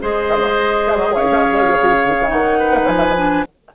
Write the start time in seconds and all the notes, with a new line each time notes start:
0.00 G#3 G#4 C5 D#5
1.14 C#4 C#5 F5
1.74 C#3
2.27 D#3 D#4 F#5
2.58 B4
2.86 F3 G#5
3.16 D4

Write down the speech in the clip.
干嘛？干嘛？晚上喝个飞石膏？